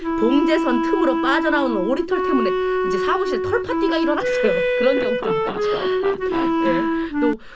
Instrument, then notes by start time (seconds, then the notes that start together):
clarinet
0.00 E4
2.07 F#4
3.66 E4
4.19 B4
5.23 A4
5.54 G#4
5.78 F#4
6.01 G4
6.17 F#4
6.29 E4
7.09 D4